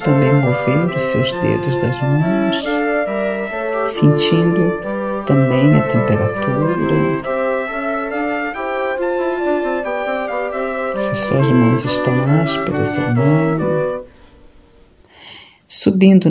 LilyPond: <<
  \new Staff \with { instrumentName = "trumpet" } { \time 4/4 \tempo 4 = 137 f''2 e''4 a''4~ | a''2 f''4 e''4~ | e''4 d''2. | e''2 d''4 c''4~ |
c''8 e''2 f''4 g''8~ | g''8 a''2 g''4 f''8 | e''4 d''4 c''4 d''4 | e''4 fis''4 e''4 d''4 | }
  \new Staff \with { instrumentName = "horn" } { \time 4/4 c''4 d''4 c''2~ | c''8 d''8 e''4 d''2 | cis''4 a'2 b'4 | c''2~ c''8 b'4 g'8~ |
g'8 c''4 e''4 d''4 c''8~ | c''4. d''2~ d''8~ | d''8 c''4 b'8 a'4 fis'4 | e'4 a'8 b'8 cis''4 b'4 | }
  \new Staff \with { instrumentName = "viola" } { \time 4/4 a'4 g'2 f'4~ | f'4 e'4 a'4 ais'4 | a'8 g'8 f'2 g'4~ | g'4 a'4. g'8. f'16 e'8~ |
e'8 g'4 a'2 g'8~ | g'8 f'2 g'4.~ | g'4.~ g'16 f'16 e'4 d'4 | a'8 g'8 fis'8 d'8 cis'4 fis'4 | }
  \new Staff \with { instrumentName = "bassoon" } { \time 4/4 a4 b4 c'4 f4 | f'4 cis'4 d'4 g4 | a4 d2 g4 | c'8 b8 a8 g8 f8 g4 c8~ |
c8 c'4 cis'4 d'4 e'8~ | e'8 f'8 e'8 d'8 c'8 b8 c'8 b8 | c'4 g4 a4 b4 | cis'4 d'4 ais4 b4 | }
>>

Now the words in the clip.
também mover os seus dedos das mãos, sentindo também a temperatura. Se suas mãos estão ásperas ou não. Subindo